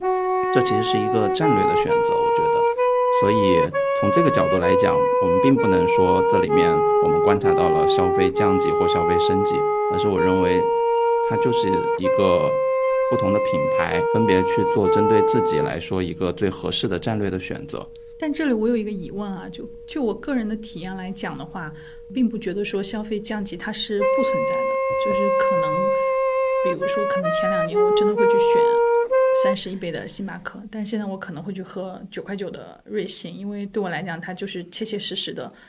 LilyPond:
\new Staff \with { instrumentName = "saxophone" } { \time 4/4 \tempo 4 = 65 fis'4. gis'8 ais'4 b'4 | cis''4 b'4 ais'4 gis'4 | g'4 gis'2 ais'4~ | ais'4 c''2 ais'4 |
a'4 ais'2.~ | ais'1~ | ais'2 c''2~ | c''4 cis''8 dis''8 gis'8 ais'4 c''8 | }